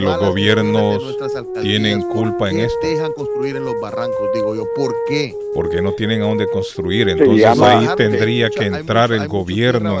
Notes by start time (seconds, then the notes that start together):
0.00 C5
0.35 A#4
1.05 G#4
1.41 F#4
1.76 F4
2.46 A#4
3.16 G#4
3.51 A#4
3.89 C5
4.55 A#4
5.29 G#4
6.00 A#4
6.74 G4
7.41 G#4